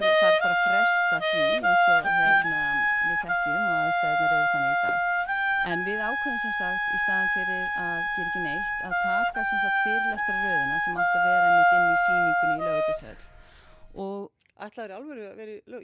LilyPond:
\new Staff \with { instrumentName = "clarinet" } { \time 4/4 \tempo 4 = 148 dis''4 f''2 dis''4 | f''4 g''4 gis''2 | f''1~ | f''4 g''4 gis''2~ |
gis''1~ | gis''2 f''4 g''4~ | g''4 gis''2 f''4~ | f''2. dis''4 | }